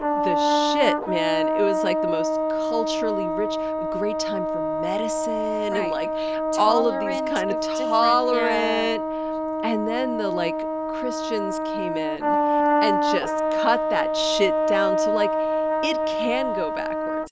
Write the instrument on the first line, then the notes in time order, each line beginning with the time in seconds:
trombone
0.00 D4
1.05 D#4
12.20 D4
13.23 D#4